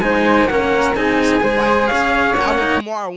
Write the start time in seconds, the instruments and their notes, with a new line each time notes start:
0.00 cello G#3 D#4, flute C5, trumpet G#5
0.45 cello A#3 C#4, trumpet F#5
0.51 flute A#4
0.94 cello C4 D#4, flute G#4, trumpet G#5
1.40 cello G#3 G#4, flute C5
1.87 cello C#4, flute C#5, trumpet F5
2.34 cello A#3 C#4, trumpet F#5
2.58 cello D#4